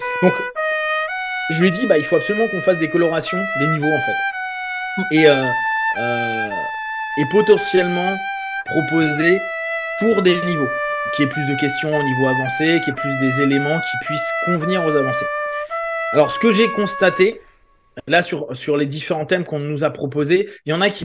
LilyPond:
\new Staff \with { instrumentName = "trumpet" } { \time 4/4 \tempo 4 = 111 b'4 dis''4 fis''4 dis''4~ | dis''2 e''4 g''4 | fis''4. g''8 a''4 g''4 | a''2 g''2 |
fis''4 e''2 d''4~ | d''4 fis''4 a''4 g''8 fis''8 | e''4 fis''4 e''4 d''4~ | d''4 e''4 cis''2 | }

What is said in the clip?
Donc, je lui ai dit bah, Il faut absolument qu'on fasse des colorations des niveaux, en fait. Mm. Et, euh, euh, et potentiellement proposer pour des niveaux, qui ait plus de questions au niveau avancé, qui ait plus des éléments qui puissent convenir aux avancés. Alors, ce que j'ai constaté, là, sur, sur les différents thèmes qu'on nous a proposés, il y en a qui